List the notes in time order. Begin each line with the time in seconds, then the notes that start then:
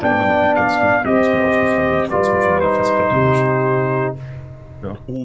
0.00 B3 D4 D5 G5
0.55 F5
1.04 C4 G4 C5 D#5
2.09 G3 F4 B4 D5
2.60 D#4 C5
3.10 C3 G4